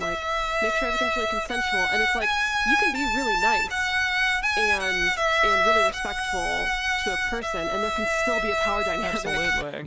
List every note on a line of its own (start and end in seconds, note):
0.00 1.48 E5
1.48 2.21 F#5
2.21 2.94 G#5
2.94 3.68 A5
3.70 4.42 F#5
4.42 4.79 G#5
4.80 5.16 F#5
5.16 5.91 E5
5.93 7.41 F#5
7.42 9.25 E5
9.25 9.62 F#5